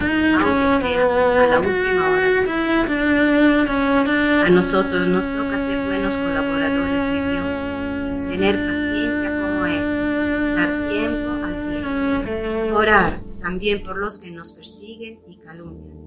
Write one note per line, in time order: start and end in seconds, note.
0.00 0.41 D#4
0.42 0.81 C#4
0.81 1.63 B3
1.63 2.45 F#4
2.46 2.86 E4
2.87 3.67 D4
3.67 4.06 C#4
4.06 4.47 D4
4.48 8.36 C#4
8.37 11.83 D4
11.83 12.24 C#4
12.24 13.06 A3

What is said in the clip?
aunque sea a la última hora de su vida. A nosotros nos toca ser buenos colaboradores de Dios, tener paciencia como Él, dar tiempo al tiempo Orar también por los que nos persiguen y.